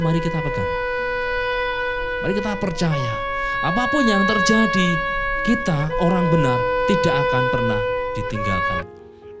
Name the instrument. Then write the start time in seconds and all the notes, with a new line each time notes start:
oboe
0.00 B4
2.90 C#5
5.88 B4
8.33 C#5